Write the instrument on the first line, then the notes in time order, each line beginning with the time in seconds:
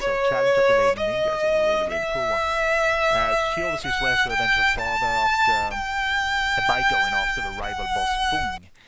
violin
0.00 C#5
0.97 D#5
1.89 E5
3.83 F#5
4.29 G5
4.78 A5
5.70 G5
7.63 F#5